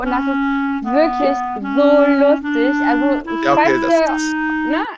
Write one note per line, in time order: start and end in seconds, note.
0.03 0.83 C#4
0.83 1.61 B3
1.61 2.41 C#4
2.41 3.22 D4
3.24 4.03 E4
4.03 4.84 D#4